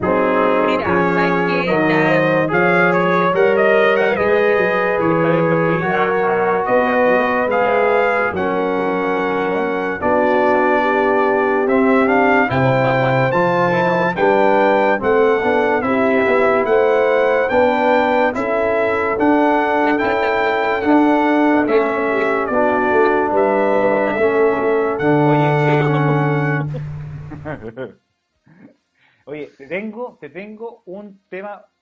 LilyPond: <<
  \new Staff \with { instrumentName = "trumpet" } { \time 4/4 \tempo 4 = 72 gis'4 cis''4 dis''4 f''8 cis''8 | fis''16 dis''8 fis''16 dis''4 cis''2 | dis''4 f''4 fis''2 | d''2 e''8 f''8 g''4 |
a''4 g''4 fis''4 e''4 | fis''4 g''4 e''4 fis''4 | g''4 fis''4 e''4 d''4 | e''2 fis''2 | }
  \new Staff \with { instrumentName = "horn" } { \time 4/4 dis'4 gis'4 ais'8 c''8 cis''4~ | cis''4 b'2 ais'4 | b'2 ais'2 | fis'4 g'2 c''4~ |
c''4 b'4 a'4 g'4 | c''4 b'4 a'2~ | a'2~ a'8 g'8 fis'4 | b'4 a'2. | }
  \new Staff \with { instrumentName = "trombone" } { \time 4/4 c'4 cis'4 fis4 gis'4 | ais'4 gis'2 fis'4~ | fis'4 gis'4 cis'2 | d'2 c'8 d'8 e'4 |
f'8 e'8 d'4 c'8 d'8 e'4~ | e'4 d'4 e'4 d'4 | e'4 d'4 cis'4 d'4~ | d'4 cis'4 d'4 cis'4 | }
  \new Staff \with { instrumentName = "tuba" } { \time 4/4 fis4 f4 dis4 f4 | g4 gis8 fis8 e4 fis4 | b4 gis4 fis2 | b2 c'4 c4 |
f4 g4 a8 b8 c'8 b8 | a4 b4 cis'4 d'4 | cis'4 d'4 a4 b8 a8 | g4 a4 d2 | }
>>